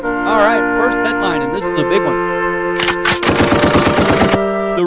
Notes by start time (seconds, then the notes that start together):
0.00 A#2 D4 F4 A#4
1.59 F3 F4 A4 C5
3.21 A#3 A#4 D5
3.99 G3 G4 E5